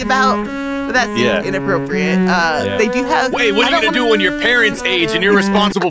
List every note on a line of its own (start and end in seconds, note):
0.02 0.45 G#3
0.45 0.93 C#4
0.98 1.41 G#3
1.41 1.89 C#3
1.91 2.37 F#3
2.37 3.33 B3
3.33 3.80 C#4
3.81 4.52 D4
4.53 4.77 C#4
4.77 4.99 B3
4.99 5.22 A3
5.22 5.69 G3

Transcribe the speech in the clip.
about? But that's Yeah. inappropriate. Uh, Yeah. They do have. Wait, what are you don't going to do when your parents age and you're responsible